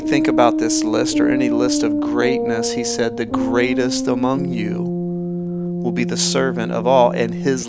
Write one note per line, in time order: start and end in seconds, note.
0.00 1.09 D#4
1.12 2.19 D4
2.19 3.28 A#3
3.30 4.34 C4
4.34 7.61 F3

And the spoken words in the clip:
think about this list or any list of greatness. He said, The greatest among you will be the servant of all, and his